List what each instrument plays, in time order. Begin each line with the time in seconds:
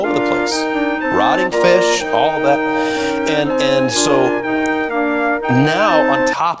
0.00 bassoon D4, clarinet F4, horn A#4, trumpet F5
0.49 bassoon D#4, clarinet D#4, trumpet G5
0.73 bassoon D4
1.00 bassoon C4, horn C5, trumpet A5
1.49 bassoon A#3, clarinet F4, horn D5, trumpet A#5
1.97 clarinet D#4, bassoon D#4, horn A#4, trumpet G5
2.95 bassoon C#4
3.43 bassoon C4, horn C5, trumpet G#5
3.90 bassoon D4, clarinet F4, horn A#4
4.42 clarinet D#4, bassoon D#4, trumpet G5
4.87 clarinet A#3, bassoon D4, trumpet F5
5.39 clarinet D#4, bassoon D#4, trumpet G5
5.88 bassoon C4, horn C5, trumpet A5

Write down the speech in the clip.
over the place. Rotting fish, all of that. And, and so now, on top